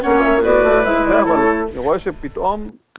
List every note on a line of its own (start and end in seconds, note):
0.00 0.44 A#3
0.00 0.41 C#4
0.00 0.42 C#5
0.00 0.20 F#5
0.20 0.40 E5
0.41 0.63 B3
0.41 0.82 F#4
0.41 1.24 B4
0.41 0.84 D5
0.63 0.84 A3
0.84 1.26 G#3
0.84 1.67 E4
0.84 1.05 E5
1.05 1.25 D5
1.24 1.69 A3
1.24 1.66 A4
1.24 1.68 C#5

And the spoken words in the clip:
שלו בזה, אבל אני רואה שפתאום,